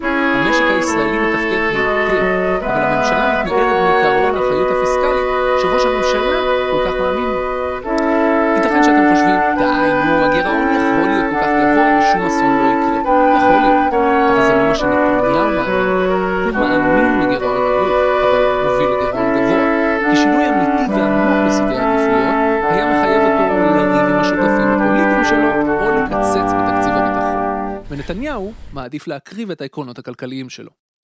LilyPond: <<
  \new Staff \with { instrumentName = "flute" } { \time 4/4 \tempo 4 = 69 cis''2 dis''4 e''4 | fis''4 dis''2.~ | dis''4 e''4 fis''4 g''4~ | g''4 fis''8 g''8 a''4 g''4 |
fis''8 e''8 d''4 cis''4 b'4 | d''2 e''4 fis''4 | e''2 fis''8 e''8 d''4 | c''8 b'8 a'4 g'2 | }
  \new Staff \with { instrumentName = "oboe" } { \time 4/4 gis'4 a'2 b'4 | cis''4 b'2.~ | b'4 a'2 b'4 | a'2. b'4 |
cis''4 fis'8 b'4 ais'8 fis'4 | b'2 a'2 | b'4 a'2.~ | a'8 g'4 fis'8 d'2 | }
  \new Staff \with { instrumentName = "clarinet" } { \time 4/4 e'2 fis'4 b4 | fis'1~ | fis'4 e'4 d'2 | e'4 d'4 e'4 d'4 |
cis'4 d'8 e'8 fis'4 d'4 | fis'2 e'4 d'8 cis'8 | d'4 cis'4 d'8 cis'8 d'4~ | d'4.~ d'16 c'16 ais2 | }
  \new Staff \with { instrumentName = "bassoon" } { \time 4/4 cis'8 b8 a4 gis8 fis8 gis4 | ais4 b2.~ | b4 cis'4 d'4 b4 | cis'4 d'4 cis'4 b4 |
ais4 b4 fis4 b,4 | b2 cis'4 d'4 | g4 a4 d4 fis4 | g4 d4 g,2 | }
>>